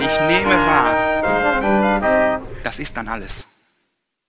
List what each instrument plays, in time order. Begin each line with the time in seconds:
0.00 trombone D#4, double bass D#4, oboe A#4, trumpet G5
0.43 double bass D4, trombone F4, trumpet G#5
0.83 double bass D#4, trombone D#4, trumpet G5
1.22 double bass G#3, oboe C5, trumpet F5
1.43 trombone D4
1.53 trombone C4
1.61 double bass G3, trombone D4, oboe B4, trumpet G5
1.81 trumpet F5
2.00 double bass C4, trombone D#4, oboe G4, trumpet D#5